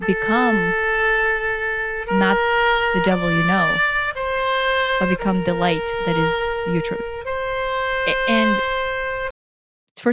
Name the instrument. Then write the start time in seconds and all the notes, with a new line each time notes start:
oboe
0.01 A4
2.06 A#4
3.10 D5
4.15 C5
5.19 A#4
7.25 C5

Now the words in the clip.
become not the devil you know, but become the light that is your truth. And for